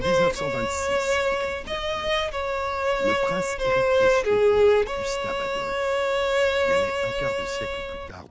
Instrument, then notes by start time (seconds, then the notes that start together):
violin
0.00 C5
0.35 C#5
1.66 D#5
2.31 C#5
3.59 C5
4.24 G#4
4.86 C#5